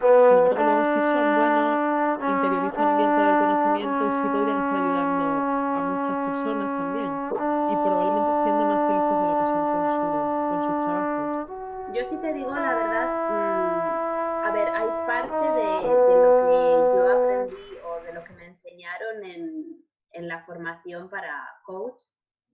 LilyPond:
\new Staff \with { instrumentName = "trombone" } { \time 4/4 \tempo 4 = 110 b4 d'2. | cis'4 d'2 cis'4~ | cis'1~ | cis'4. d'2~ d'8~ |
d'1~ | d'4 fis'2 e'4~ | e'1 | dis'4 b2. | }